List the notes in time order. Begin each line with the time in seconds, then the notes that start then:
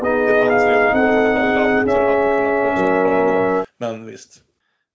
0.00 B3 D#4 G#4 D#5
0.49 F5
0.92 C4 A4 F#5
1.39 G#4
1.84 C#4 E5
2.75 F#3 A#4